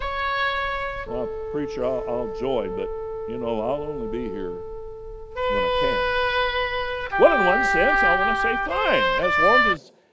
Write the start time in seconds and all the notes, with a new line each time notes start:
0.00 C#5
1.06 A4
5.35 B4
7.10 G4
8.69 C5
9.21 D5